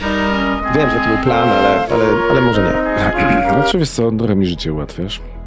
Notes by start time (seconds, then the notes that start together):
0.00 G3 D#4 A#4 D#5
0.29 C#4
0.59 G#3 C4 G#4
1.24 A3 C5 F5
1.87 A#3 F4 A#4 C#5
2.50 C4 D#4 D#5
2.83 G#4
3.10 C#4 F4 F5
3.43 G4 A#4